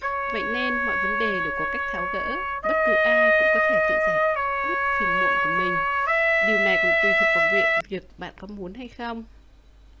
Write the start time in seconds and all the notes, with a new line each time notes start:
0.02 C#5
2.62 D#5
4.35 C#5
6.07 E5